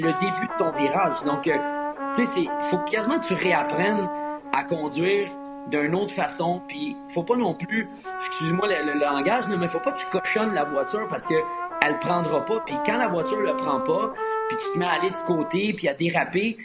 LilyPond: \new Staff \with { instrumentName = "trombone" } { \time 4/4 \tempo 4 = 123 fis'4 e'8 d'8 e'8 cis'8 d'4 | cis'4 d'4 e'4 d'4~ | d'4 cis'2.~ | cis'1~ |
cis'8 fis'2.~ fis'8~ | fis'2. f'4 | e'2 d'4 c'4~ | c'4 a'4 g'8 f'8 e'4 | }